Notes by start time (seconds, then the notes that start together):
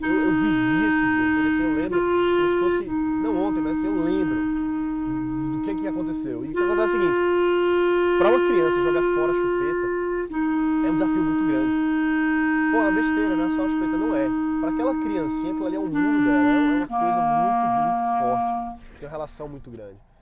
0.00 D#4
1.89 F4
2.83 D#4
6.53 F4
10.29 D#4
15.91 D4
16.89 A#3